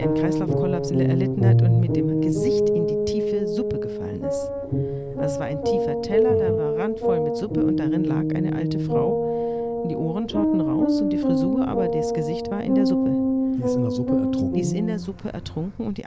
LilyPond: \new Staff \with { instrumentName = "tuba" } { \time 4/4 \tempo 4 = 128 dis4 cis4 c4 ais,4 | dis4 gis2.~ | gis4 cis'4 cis4 cis'4 | ais4 a2 ais4 |
dis2. ais4~ | ais2 dis'4 d'4 | c'4 ais2 c'4~ | c'4 b4 c'4 f4 | }